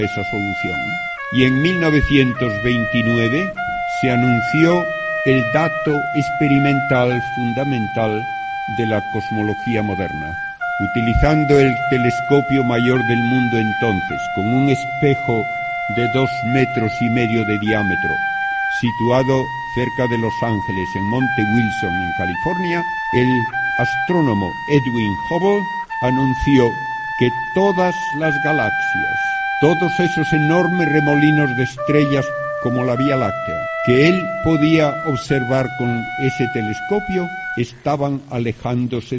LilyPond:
\new Staff \with { instrumentName = "trumpet" } { \time 4/4 \tempo 4 = 51 f''4 cis''4 dis''4 f''4 | dis''4 f''4 g''2~ | g''4 f''2 g''4 | f''2. g''4 |
ais''2 g''4 a''4 | g''8 ais''4. a''2 | g''2. d''4 | e''2 fis''2 | }